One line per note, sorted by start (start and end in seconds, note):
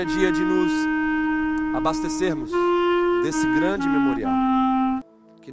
0.02 2.50 D#4
2.50 3.29 F4
3.29 3.70 D#4
3.76 4.17 C#4
4.21 5.02 C4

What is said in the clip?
é dia de nos abastecermos desse grande memorial que